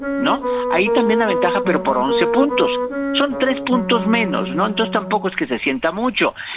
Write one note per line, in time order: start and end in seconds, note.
0.00 0.40 C#4
0.40 0.81 B3
0.84 1.24 A#3
1.24 1.64 B3
1.64 1.83 F#3
1.83 2.04 G#3
2.06 2.47 A#3
2.47 2.88 B3
2.89 3.29 C#4
3.29 3.70 C#3
3.70 5.34 F#3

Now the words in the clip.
¿no? Ahí también aventaja, pero por 11 puntos. Son tres puntos menos, ¿no? Entonces tampoco es que se sienta mucho.